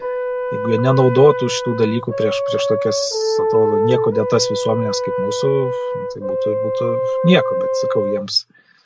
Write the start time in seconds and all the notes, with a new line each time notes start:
0.00 B4
2.08 C#5
3.11 A4
4.11 B4
6.21 C5